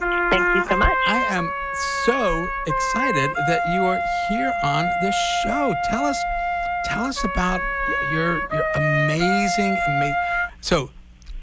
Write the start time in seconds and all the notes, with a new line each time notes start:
0.01 F4
0.68 C5
1.35 C#5
2.68 C5
3.34 F5
7.15 C#5
8.49 D#5
9.19 F5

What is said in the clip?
Thank you so much. I am so excited that you are here on the show. Tell us, tell us about your your amazing, amazing. So,